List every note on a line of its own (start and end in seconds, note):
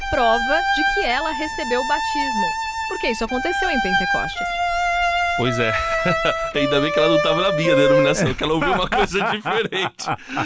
0.00 1.08 G5
1.08 3.27 A5
3.28 4.35 G5
4.35 5.44 F5
5.44 6.53 E5
6.54 7.63 D5
7.63 8.17 C5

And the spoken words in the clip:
prova de que ela recebeu o batismo. Porque isso aconteceu em Pentecostes. Pois é. Ainda bem que ela não estava na minha denominação, que ela ouviu uma coisa diferente.